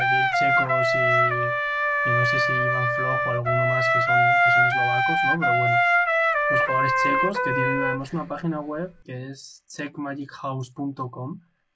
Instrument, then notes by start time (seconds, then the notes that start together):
trumpet
0.00 G5
0.32 F5
0.68 E5
1.30 D5
3.45 E5
4.06 F5
4.71 G5
5.41 F5
6.06 E5
6.34 D5
6.67 C5
7.34 B4